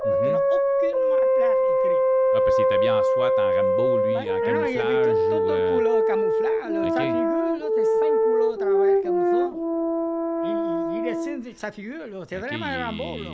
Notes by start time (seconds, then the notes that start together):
0.00 C#5
0.92 C5
4.25 A#4
4.74 A4
6.64 E4
7.60 A4
8.55 G4
9.03 F4
9.51 E4